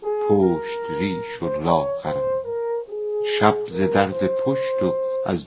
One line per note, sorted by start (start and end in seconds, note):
0.02 0.40 G#4
0.40 1.41 A#4
1.41 1.62 C5
1.62 2.03 C#5
2.04 2.44 C5
2.44 2.85 A#4
2.88 3.69 G#4
3.70 4.09 A#4
4.09 5.31 C5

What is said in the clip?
پشت ریش و لاغرم. شب ز درد پشت و از